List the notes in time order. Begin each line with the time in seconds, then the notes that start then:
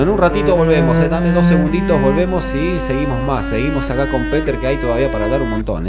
0.02 C3
0.28 D3
0.54 E3
1.10 F3
1.68 G3
2.23 C4
3.35 C#4
3.91 D#4
4.49 E4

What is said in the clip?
en un ratito volvemos, eh, dame dos segunditos, volvemos y seguimos más. Seguimos acá con Peter, que hay todavía para hablar un montón.